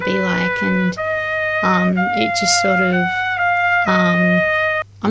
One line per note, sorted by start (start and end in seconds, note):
0.00 0.95 B4
0.97 1.94 D#5
1.96 2.92 F5
2.92 3.38 F#5
3.38 3.86 F5
3.86 4.82 D#5